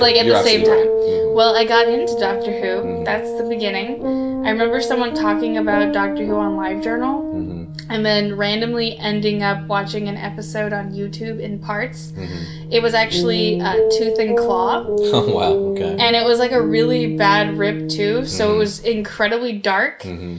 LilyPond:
\new Staff \with { instrumentName = "tuba" } { \time 4/4 \tempo 4 = 105 ais4 a2 ais4~ | ais2. c'4 | ais4 dis'4 d'4 dis'4~ | dis'4 dis2.~ |
dis1~ | dis2. f4 | a4 ais4 gis4 g4 | ais4 dis2. | }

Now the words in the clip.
like at You're the same time. right. Mhm. Well, I got into Doctor Who. That's the beginning. I remember someone talking about Doctor Who on LiveJournal, Mm-hmm. and then randomly ending up watching an episode on YouTube in parts. Mm-hmm. It was actually uh, Tooth and Claw, Oh wow. Okay. and it was like a really bad rip too. So Mm-hmm. it was incredibly dark.